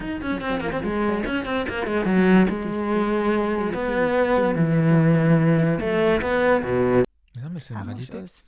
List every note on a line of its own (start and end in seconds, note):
0.00 0.21 D#4
0.21 0.41 C#4
0.41 0.60 C4
0.60 0.71 A#3
0.72 0.82 C4
0.82 1.24 G#3
1.25 1.45 C#4
1.45 1.66 C4
1.68 1.86 A#3
1.86 2.05 G#3
2.05 2.46 F#3
2.49 3.73 G#3
3.73 4.55 B3
4.55 5.79 E3
5.79 6.21 A3
6.21 6.62 B3
6.63 7.05 B2